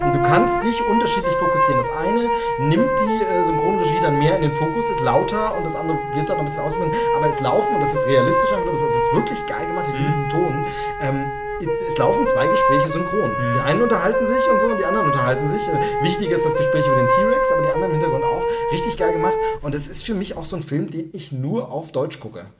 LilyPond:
\new Staff \with { instrumentName = "flute" } { \time 4/4 \tempo 4 = 98 f'4 ais'4 c''4 ais'4~ | ais'8 c''8 a'2 ais'4~ | ais'4 gis'2 ais'4 | gis'4 c''4 ais'4 gis'4~ |
gis'2. ais'4 | c''4 cis''2 c''4 | cis''4 gis'4. ais'8 c''4~ | c''4 ais'2 a'4 | }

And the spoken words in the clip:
Und du kannst dich unterschiedlich fokussieren. Das eine nimmt die äh, Synchronregie dann mehr in den Fokus, ist lauter und das andere geht dann ein bisschen aus, aber es laufen und das ist realistisch einfach, das ist wirklich geil gemacht, ich liebe Mhm. diesen Ton. Ähm, es laufen zwei Gespräche synchron. Mhm. Die einen unterhalten sich und so und die anderen unterhalten sich. Äh, Wichtiger ist das Gespräch über den T-Rex, aber die anderen im Hintergrund auch. Richtig geil gemacht. Und es ist für mich auch so ein Film, den ich nur auf Deutsch gucke.